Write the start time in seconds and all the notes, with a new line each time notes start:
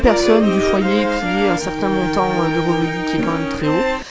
0.00 A#3 F4 A#4 D5
0.21 B3 G#4
0.40 C4 D#4 G4 D#5
0.61 A#3
0.80 G#3 C5 F5
1.21 A#3 D4 A#4
1.60 D#3 D#4 G5
2.84 D#4
3.20 C#4
3.61 C4 C5 A5